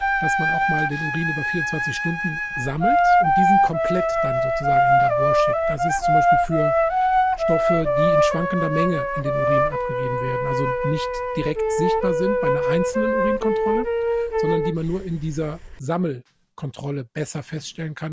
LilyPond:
\new Staff \with { instrumentName = "flute" } { \time 4/4 \tempo 4 = 130 g''2 gis''2~ | gis''2 f''4 g''4 | e''2 f''4 d''4 | e''8 f''16 g''16 f''4 e''4 fis''4 |
e''4 d''4 cis''2 | d''4 b'2.~ | b'4 a'4 b'2 | c''4 a'4 ais'4 a'4 | }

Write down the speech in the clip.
dass man auch mal den Urin über 24 Stunden sammelt und diesen komplett dann sozusagen in Labor schickt. Das ist zum Beispiel für Stoffe, die in schwankender Menge in den Urin abgegeben werden, also nicht direkt sichtbar sind bei einer einzelnen Urinkontrolle, sondern die man nur in dieser Sammelkontrolle besser feststellen kann.